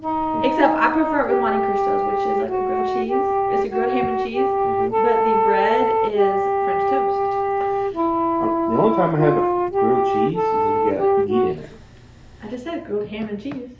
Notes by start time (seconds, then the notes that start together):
0.00 D#4
1.25 G4
2.45 F#4
3.05 G4
3.67 F#4
4.31 G4
4.89 A4
6.12 G4
7.91 E4
9.14 F4
9.70 G4
10.32 A4
10.96 G4
11.25 F#4